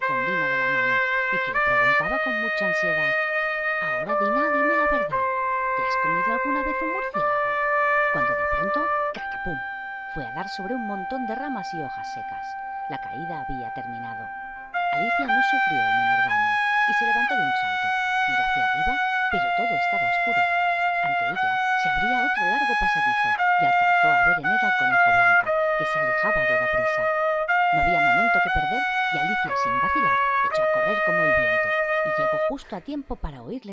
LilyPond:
\new Staff \with { instrumentName = "trumpet" } { \time 4/4 \tempo 4 = 59 c''4. d''8 dis''2 | d''4 c''2 d''4~ | d''4 g''2.~ | g''2~ g''8 f''8 g''4 |
gis''4 fis''2 f''4~ | f''4 fis''4 gis''4 f''4 | fis''8 f''8 dis''2 f''4 | fis''4 cis''4 dis''2 | }